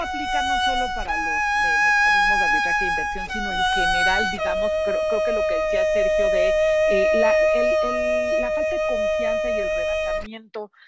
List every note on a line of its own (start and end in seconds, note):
0.00 1.08 F#5
1.08 3.28 G#5
3.28 4.38 F#5
4.38 10.21 D#5